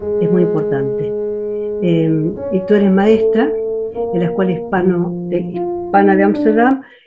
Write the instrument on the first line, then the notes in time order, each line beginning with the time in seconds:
tuba
0.00 G#3
2.35 C#4
3.15 A3
3.94 A#3
4.76 F3
5.54 F4
5.92 D#4
6.33 D4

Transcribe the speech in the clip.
es muy importante. Eh, y tú eres maestra en la Escuela Hispano, Hispana de Ámsterdam.